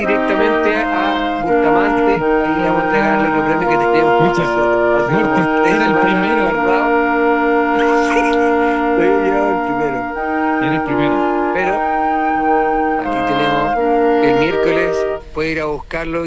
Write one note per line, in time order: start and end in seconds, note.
0.00 0.36 C4
0.00 1.46 D#4
0.00 0.73 G4
0.00 0.73 D#5
0.36 0.71 A#3
0.71 1.44 G#3
0.71 1.45 C5
0.71 2.19 F5
1.46 2.18 A#3
1.46 2.18 D4
1.46 13.02 A#4
2.18 2.54 D#3
2.18 3.63 D#4
2.18 3.62 G5
2.57 2.92 F3
2.92 3.28 G3
3.30 3.63 G#3
3.62 4.35 A#3
3.62 5.08 F4
3.62 4.34 F5
4.35 5.07 A#2
4.35 5.07 D5
5.07 6.50 D#3
5.07 6.53 D#4
5.07 6.52 G5
6.50 10.11 A#3
6.50 10.15 D4
6.50 10.14 F5
10.14 10.84 D#4
10.14 10.88 D#4
10.14 10.86 G5
10.84 11.56 D4
10.84 11.58 F4
10.84 11.59 G#5
11.58 13.75 D#4
11.58 12.33 D#4
11.58 13.02 G5
12.34 13.05 D#3
13.02 13.74 G#3
13.02 13.76 C5
13.02 14.47 F5
13.74 14.46 A#3
13.74 14.47 D4
13.74 15.24 A#4
14.46 15.18 D#3
14.46 15.19 G4
14.46 15.20 D#5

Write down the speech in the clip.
directamente a Bustamante. Ahí le vamos a entregar el otro premio que tenemos Pucha, hace, hace Mortis, como tres era el semanas primero. guardado. sí, se había llevado el primero. Era el primero. Pero aquí tenemos el miércoles, puede ir a buscarlo